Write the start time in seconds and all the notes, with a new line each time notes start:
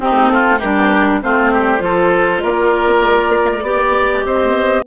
0.00 C4 D#4 G4
0.28 F4 A4
0.58 G3 D4 G4 A#4
1.22 A3 C4 F4 C5
1.52 G4
1.78 F3 F4 A4
2.42 A#3 A#4 D5
3.62 B3 G4 D5
4.24 C4 C5 D#5